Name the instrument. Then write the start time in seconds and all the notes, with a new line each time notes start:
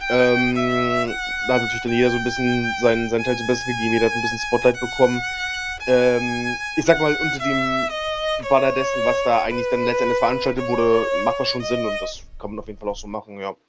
violin
0.00 G5
0.55 E5
1.07 F#5
1.87 G5
3.17 G#5
4.73 F#5
5.79 G#5
6.86 F#5
7.39 E5
7.89 D#5
8.42 C#5
9.49 B4
10.57 C#5
11.59 D#5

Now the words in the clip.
Ähm, da hat natürlich dann jeder so 'n bisschen seinen seinen Teil zum Besten gegeben. Jeder hat 'n bisschen Spotlight bekommen. Ähm, ich sage mal, unter dem Banner dessen, was da eigentlich dann letztendlich veranstaltet wurde, macht das schon Sinn und das kann man auf jeden Fall auch so machen, ja.